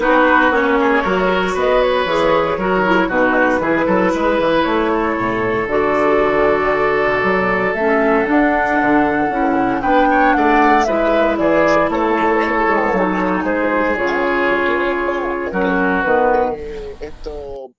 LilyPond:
<<
  \new Staff \with { instrumentName = "flute" } { \time 4/4 \tempo 4 = 116 b'4 cis''2 dis''8 cis''8~ | cis''2 b'2~ | b'4 cis''2 d''4~ | d''2. e''4 |
fis''2. g''4 | fis''4 e''4 d''4 cis''4~ | cis''2 c''4 cis''4~ | cis''2 ais'4 b'4 | }
  \new Staff \with { instrumentName = "oboe" } { \time 4/4 fis'4. gis'8 ais'4 b'4~ | b'4 ais'4 fis'4 gis'8 a'8 | b'4. a'2~ a'8~ | a'1~ |
a'2. b'8 cis''8 | d''4 b'4 gis'4 a'4~ | a'2 gis'2~ | gis'2 fis'2 | }
  \new Staff \with { instrumentName = "clarinet" } { \time 4/4 dis'4 cis'4 fis'2 | gis'4 fis'8 e'8 dis'4 e'4~ | e'2. fis'4~ | fis'2. cis'4 |
d'2 e'4 d'4~ | d'4 e'2.~ | e'4 dis'2 f'4~ | f'2 cis'4 b4 | }
  \new Staff \with { instrumentName = "bassoon" } { \time 4/4 b4 ais4 fis4 b4 | e4 fis4 b,4 e8 fis8 | gis8 e8 a4 a,4 d4~ | d2 fis4 a4 |
d'4 d4 cis'4 b4 | a4 gis4 e4 a4~ | a8 gis8 fis4 gis4 cis4~ | cis2 fis4 dis4 | }
>>